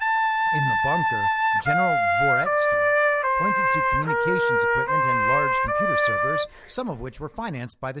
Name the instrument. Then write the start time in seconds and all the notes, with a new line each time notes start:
trumpet
0.00 A5
1.65 F5
2.45 D5
3.22 C5
4.06 A#4
4.87 C5
5.67 D5